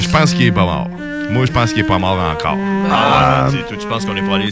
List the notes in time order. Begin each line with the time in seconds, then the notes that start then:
0.00 F3
0.97 D4
1.50 D#4
2.00 A#3
2.47 G3
2.94 C4
3.48 A#3
3.72 G#3
3.98 G3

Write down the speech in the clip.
je pense qu'il est pas mort. Moi, je pense qu'il est pas mort encore. Ah, ouais, mais tu toi, penses qu'on est pas allé